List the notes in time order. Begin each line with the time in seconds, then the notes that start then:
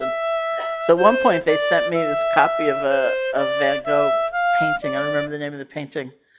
0.00 E5
0.95 C5
1.46 D5
1.92 E5
2.87 C5
3.35 D5
3.84 E5
4.31 F5
4.81 D5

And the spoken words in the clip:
And so at one point, they sent me this copy of a, a Van Gogh painting. I don't remember the name of the painting.